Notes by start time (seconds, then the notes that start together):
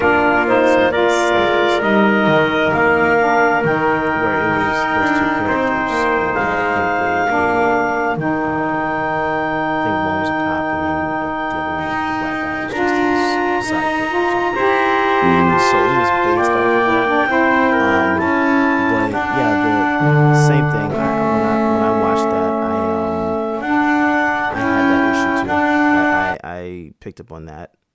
0.00 A#3 D4 F4 A#4
0.46 D#4 C5
0.91 F4 A#4 D5
1.37 G#3
1.80 G3 D#4 D#5
2.27 D#3
2.72 A#3 F5
3.17 D4
3.63 D#3 D#4 G5
4.56 D#4
4.99 D4
5.47 C4 C5
5.89 A#3
6.34 G#3 F5
7.27 A#3 D4 A#4
8.16 D#3 D#4 G5
11.78 D#4
12.71 D4 F4 A#5
13.63 D#4
14.09 F4
14.55 E4 G4 C5
15.47 F4 A5
15.90 F4
16.36 A#3 D5 G5
16.83 E4
17.06 D4
17.25 C4 E4 C5
17.72 A#4
18.17 C#4 A4 A5
19.08 D4 F#5
20.00 D3
20.89 A3 C#4 E5
23.60 D4 F#5
24.54 C#4 E4 G5
25.45 D4 F#5